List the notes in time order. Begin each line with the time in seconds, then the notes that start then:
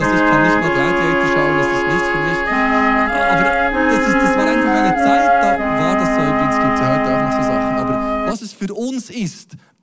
0.00 G#3 D#4 G#4 C5
0.60 C#3 F4 C#5
2.46 G#3 C4 D#5
3.07 C#4 F5
3.71 C4 D#4 G#5
4.01 C#4
4.35 D#4
4.64 F#5
4.94 C#4 F5
5.57 G#3 C4 D#5